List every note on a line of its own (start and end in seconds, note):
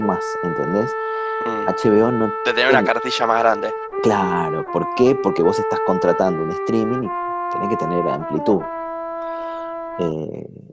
0.00 3.90 A4
3.92 4.66 G4
4.66 5.05 F4
5.05 5.44 G4
5.44 6.21 A4
6.25 7.03 G4
7.03 8.19 F4
8.19 8.36 E4
8.36 8.55 D4
8.59 10.12 E4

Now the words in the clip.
más, ¿entendés? Mm. HBO no... De tener una cartilla más grande. Claro, ¿por qué? Porque vos estás contratando un streaming y tenés que tener amplitud. Eh,